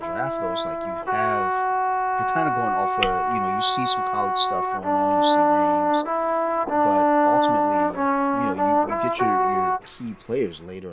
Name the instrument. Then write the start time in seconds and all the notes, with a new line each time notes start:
trombone
0.00 E4
1.07 F#4
4.82 D4
6.05 E4
6.68 D4
7.94 C#4
8.56 D4
8.88 E4
9.18 F#4